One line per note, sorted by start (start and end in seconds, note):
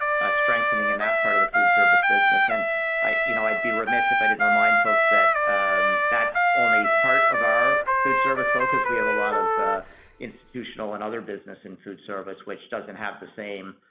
0.00 0.99 D5
1.00 1.49 E5
1.53 2.02 F5
2.02 2.49 G5
2.49 3.85 E5
3.86 4.35 G5
4.39 4.85 F5
4.85 5.34 E5
5.34 6.33 D5
6.34 6.83 F5
6.84 7.33 E5
7.33 7.83 D5
7.86 8.36 C5
8.36 8.59 D5
8.59 8.84 C5
8.84 9.31 B4
9.31 9.81 A4